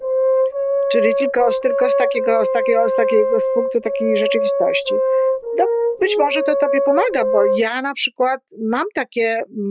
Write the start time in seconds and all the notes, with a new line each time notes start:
0.00 C5
0.51 C#5
1.36 C5
1.61 C#5
2.14 C5
3.82 C#5
4.84 C5
5.42 A#4
5.99 G#4
6.25 C#5
7.09 C5